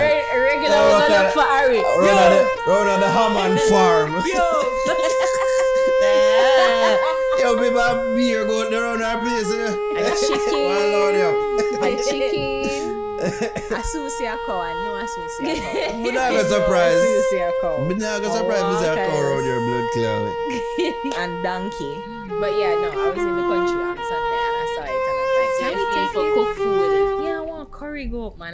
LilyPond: \new Staff \with { instrumentName = "violin" } { \time 4/4 \tempo 4 = 70 ais'2 c''4 ais'4 | a'8. ais'16 c''2.~ | c''2~ c''8 ais'8 gis'4~ | gis'1 |
ais'2. c''4~ | c''4 ais'2.~ | ais'2 gis'8. g'16 f'4 | ais'4 c''4 ais'8 gis'8 g'4 | }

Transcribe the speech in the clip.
Re- Regular, we're gonna okay. look for Harry. Round the round at the Hammond farm. Yo. Yo, people have beer going around our place. eh? And chicken. One load up. And chicken. I soon see a cow. I know I soon see a cow. But not a I soon surprise. see a cow. But not a surprise if there's a cow Walkers. around your blood cloud. and donkey. But yeah, no, I was in the country on Sunday and I saw it and I'm like, So can we feel take for it? cook food. Yeah, I want curry goat, man.